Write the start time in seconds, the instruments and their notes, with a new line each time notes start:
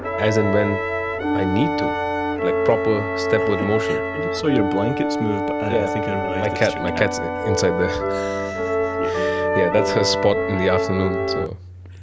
0.00 tuba C#4, trombone E4, horn A4, trumpet E5
1.19 trombone D4, tuba D4, trumpet F#5
2.37 tuba A3, trombone C#4, trumpet E5
4.43 trombone D4, tuba D4, trumpet F#5
6.18 tuba C#4
6.79 tuba B3, horn B4
7.39 tuba A3
7.99 tuba G3, trumpet E5
8.54 tuba A3, trombone C#4, horn A4
9.13 tuba F#3, trombone D4, trumpet D5
9.71 tuba G3, horn B4, trumpet E5
10.30 tuba A3, trombone C#4, horn A4
10.90 horn G4